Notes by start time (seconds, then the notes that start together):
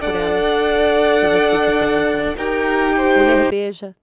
0.00 D4 A4 D5 F#5
2.36 D#4 G4 A#4 G5
2.96 C5